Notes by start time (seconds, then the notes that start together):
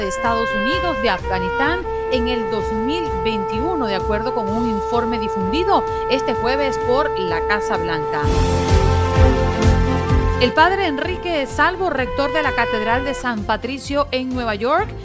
0.00 C5
1.22 A#4
1.83 A4
12.03 B4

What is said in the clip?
de Estados Unidos de Afganistán en el 2021, de acuerdo con un informe difundido este jueves por la Casa Blanca. El padre Enrique Salvo, rector de la Catedral de San Patricio en Nueva York,